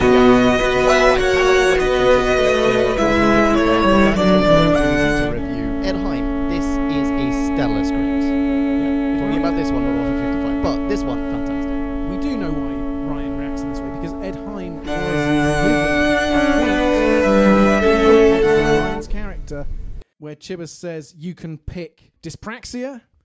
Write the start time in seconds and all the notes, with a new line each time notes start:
0.00 B2 B3 F#4 D#5
0.58 B3 F#4 B4
0.87 E5
1.18 A#3 C#5 F#5
1.78 B3 B4 D#5
2.36 A3
2.97 G#3 E4 E5
3.54 A3 A4 C#5
3.83 G3
4.15 F#3 D4 D5
4.46 E3
4.74 D3 F#5
5.32 A3 C#4 E5
14.86 D3 D4 F#5
16.06 D4
16.33 C#4
16.61 B3 B4
16.94 A3
17.21 G3 E5
17.80 A3 C#4 A4
18.41 D3 A3 F#5